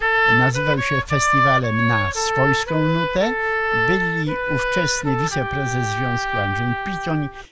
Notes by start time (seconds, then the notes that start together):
0.00 A4
0.54 B4
0.77 C#5
1.09 D5
1.62 C#5
2.15 A4
2.66 B4
3.20 A4
4.26 B4
5.04 A4
5.30 G4